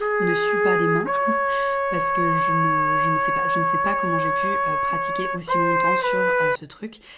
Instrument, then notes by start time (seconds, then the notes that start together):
trumpet
0.00 G#4
1.06 C#5
5.47 C5
6.02 B4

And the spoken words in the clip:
ne suent pas des mains, parce que je ne, je ne, sais pas, je ne sais pas comment j'ai pu euh, pratiquer aussi longtemps sur ce truc.